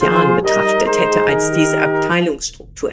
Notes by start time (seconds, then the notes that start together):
0.00 F3 F4 G#4 C5
0.41 G3 D#4 A#4 D#5
0.84 G#3 C5
1.07 G#4
1.28 D#3 A#4
1.47 G4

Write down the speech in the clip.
Jahren betrachtet hätte, als diese Abteilungsstruktur